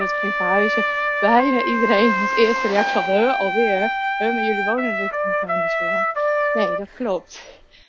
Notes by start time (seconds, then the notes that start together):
0.00 D5
1.37 C5
2.75 G5
4.77 E5
5.12 D5
5.47 E5
6.15 D5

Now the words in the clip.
dat we gingen verhuizen, bijna iedereen het eerste reactie had, huh, alweer, huh, maar jullie wonen er toch nog helemaal niet zo lang. Nee, dat klopt.